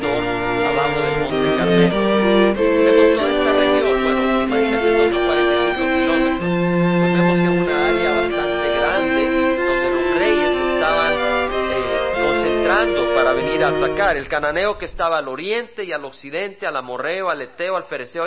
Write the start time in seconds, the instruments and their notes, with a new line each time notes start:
0.00 cello A#2, viola D4, violin A#4 F5
0.65 cello D3
1.28 cello D#3, viola C4, violin G4 D#5
1.59 cello F3, violin A4
1.90 cello G3, viola G4, violin A#4 D5
2.22 viola F4
2.54 cello A3, viola E4, violin A4 C5
3.17 cello B3, viola D4, violin G4 D5
3.83 cello C4, viola C4, violin E5
4.47 cello A3, violin A4 F5
4.79 viola F4
5.10 cello A#3, violin D5 G5
5.75 cello C4, viola E4, violin C5
6.39 cello F3, viola F4, violin A5
7.66 cello A3, violin F5
8.29 cello A#3, violin D5 G5
8.93 cello C4, viola E4, violin C5
9.57 cello F4, viola F4, violin A5
9.90 cello E4
10.20 cello D4, violin D5
10.52 cello C4
10.85 cello B3, viola G4, violin G5
11.16 violin F5
11.48 cello C4, violin C5 D#5
11.81 cello A#3
12.13 cello A3, viola F4, violin F5
12.45 violin D#5
12.75 cello A#3, violin A#4 D5
13.39 cello D#3, viola F#4, violin D#5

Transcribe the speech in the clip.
Dor, abajo del monte Carmelo, vemos toda esta región, bueno, imagínense, estos son 45 kilómetros, pues vemos que es una área bastante grande donde los reyes estaban eh, concentrando para venir a atacar. El cananeo que estaba al oriente y al occidente, al amorreo, al eteo, al fereceo